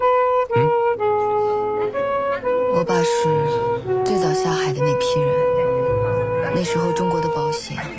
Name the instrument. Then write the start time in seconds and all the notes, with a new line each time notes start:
saxophone
0.00 B4
0.48 A#4
0.96 G#4
1.90 C#5
2.42 B4
2.85 A#4
3.82 F#4
4.76 B4
6.64 A#4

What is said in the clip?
嗯？我爸是最早下海的那批人，那时候中国的保险